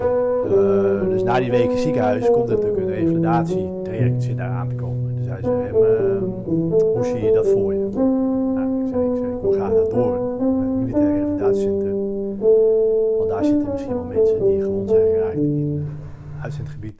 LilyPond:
\new Staff \with { instrumentName = "tuba" } { \time 4/4 \tempo 4 = 121 b4 g4 fis4 b4~ | b8 ais8 gis8 fis8 e4 fis4 | b,2. b8 a8 | g8 fis8 e8 a8 b8 a8 g4 |
c'2 b4 g8 a8 | b4 c'4 d'4 g4~ | g4 a2 d'8 cis'8 | b8 a8 g4 a4 d4 | }